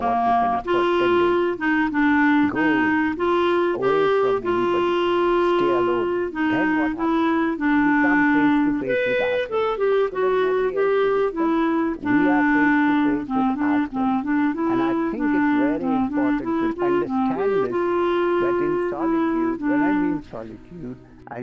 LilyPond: \new Staff \with { instrumentName = "clarinet" } { \time 4/4 \tempo 4 = 95 ais4 f'4. dis'8 d'4 | dis'4 f'4 g'4 f'4~ | f'2 dis'4 e'4 | d'2 b'4 a'8 g'8 |
fis'4 g'4 e'4 d'4~ | d'4 c'8 d'8 c'8 d'8 e'4 | d'4 c'8 d'8 e'8 f'8 c'8 g'8 | f'2 e'4 d'4 | }